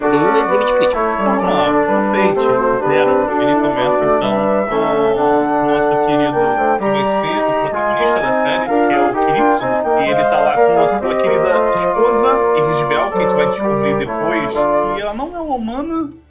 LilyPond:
<<
  \new Staff \with { instrumentName = "flute" } { \time 4/4 \tempo 4 = 128 d''2 cis''4 d''4 | b'4 c''4 b'4 a'4 | d''4 e''2 fis''4~ | fis''4. g''4 ais''4.~ |
ais''8 gis''2 f''4 g''8~ | g''8 gis''8 g''8 f''2 dis''8~ | dis''4. d''2~ d''8~ | d''2 cis''4 d''4 | }
  \new Staff \with { instrumentName = "horn" } { \time 4/4 a'4 b'4 a'2~ | a'8 g'4 fis'8 g'4 fis'8 e'8 | fis'4 b'4 a'2~ | a'4. ais'8 c''8 d''4 dis''8~ |
dis''2~ dis''8 f'4 ais'8~ | ais'8 dis''2 d''4 c''8~ | c''4. ais'2~ ais'8 | c''4 ais'4 a'2 | }
  \new Staff \with { instrumentName = "trombone" } { \time 4/4 fis'2 e'4 d'4~ | d'4 c'4 d'2~ | d'2 cis'4 d'4~ | d'2~ d'8 g'4.~ |
g'8 f'4 dis'4 ais'8 gis'8 g'8 | f'8 dis'4 c''4 ais'8 gis'8 g'8~ | g'8 f'2.~ f'8 | a'4 g'4 e'4 f'4 | }
  \new Staff \with { instrumentName = "bassoon" } { \time 4/4 d'8 cis'8 b4 a8 g8 fis8 d8 | g4 a4 b8 c'8 d'4 | b8 a8 g4 a4 d4~ | d4 d'8 ais8 a8 g4 dis'8~ |
dis'8 gis8 ais8 c'4 d'4 dis'8 | d'8 c'8 ais8 gis4 ais8. g16 c'8 | ais8 a8 f8 ais2~ ais8 | fis4 g4 a4 d4 | }
>>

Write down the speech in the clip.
Não exime de crítica. Então vamos lá. O Fate Zero, ele começa então com o nosso querido, que vai ser o protagonista da série, que é o Kiritsugo. E ele tá lá com a sua querida esposa, Irisvel, que a gente vai descobrir depois que ela não é uma humana,